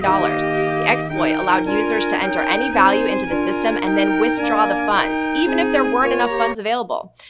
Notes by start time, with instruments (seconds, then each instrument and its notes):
0.00 tuba D#3, clarinet A#3, violin G4, trumpet D#5
1.09 tuba D#4, clarinet D#4, violin A#4, trumpet G5
1.64 tuba D4, clarinet F4, trumpet G#5
2.17 tuba C#4, clarinet D#4, trumpet G5
2.72 tuba C4, violin C5, trumpet G#5
3.25 tuba D4, clarinet F4, violin A#4
3.81 tuba D#4, clarinet D#4, trumpet G5
4.36 clarinet A#3, tuba D4, trumpet G#5
4.91 clarinet D#4, tuba D#4, trumpet G5
5.43 tuba C4, violin G#4, trumpet G#5
6.00 tuba A#3, clarinet F4, violin C#5
6.26 clarinet G4, trumpet A#5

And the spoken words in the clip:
The exploit allowed users to enter any value into the system and then withdraw the funds, even if there weren't enough funds available.